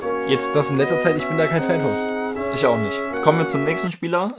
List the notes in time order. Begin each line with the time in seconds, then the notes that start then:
0.00 A#3 C#4 F#4 C#5
0.77 B3 D#5
1.16 C#4 E5
1.56 C4 D#4 G#4 F#5
2.35 C#4 E5
3.10 A#3 F#4 F#5
3.52 E5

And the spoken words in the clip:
jetzt das in letzter Zeit, ich bin da kein Fan von. Ich auch nicht. Kommen wir zum nächsten Spieler.